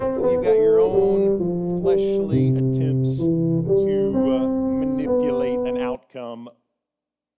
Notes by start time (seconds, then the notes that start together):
0.00 C4
0.22 B3
0.44 A3
0.93 G3
1.39 F3
1.82 G3
2.31 C3
3.18 E3
3.67 G3
4.13 C4
5.05 B3